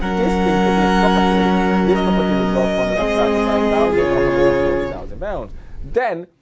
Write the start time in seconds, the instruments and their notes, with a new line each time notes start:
0.00 cello F#3, viola C#4, violin A#4 F#5
1.95 violin D#5
2.95 cello G#3, viola C4, violin G#4
3.92 cello C#3, viola F4, violin C#5